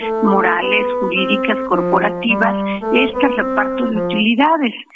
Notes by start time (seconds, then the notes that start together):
0.00 A3
0.59 B3
1.14 C4
1.71 F3
2.27 G3
2.80 A3
3.12 B3
3.38 C4
3.93 F3